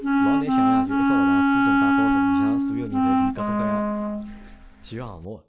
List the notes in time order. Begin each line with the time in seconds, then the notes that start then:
0.00 C#4
0.43 C4
0.85 C#4
2.89 C4
3.33 G#3